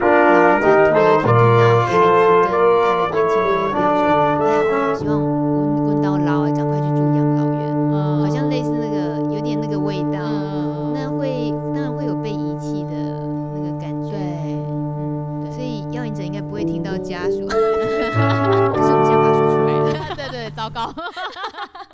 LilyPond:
<<
  \new Staff \with { instrumentName = "trumpet" } { \time 4/4 \tempo 4 = 96 ais'4. c''8 d''4 c''4 | d''4 cis''4 d''4 e''4 | fis''1~ | fis''1~ |
fis''1~ | fis''1~ | fis''1 | e''2 d''2 | }
  \new Staff \with { instrumentName = "horn" } { \time 4/4 f'4 g'8 a'8 ais'4 a'4 | ais'4 a'2.~ | a'1~ | a'1~ |
a'1~ | a'1~ | a'1~ | a'4. g'8 fis'2 | }
  \new Staff \with { instrumentName = "trombone" } { \time 4/4 d'4 dis'4 f'2~ | f'4 e'4 d'4. cis'8 | d'1~ | d'1~ |
d'1~ | d'1~ | d'1~ | d'4 cis'4 a2 | }
  \new Staff \with { instrumentName = "tuba" } { \time 4/4 ais4 dis4 ais,4 f4 | ais4 a8 g8 fis8 d8 a4 | d1~ | d1~ |
d1~ | d1~ | d2~ d8 e8 fis8 g8 | a4 a,4 d2 | }
>>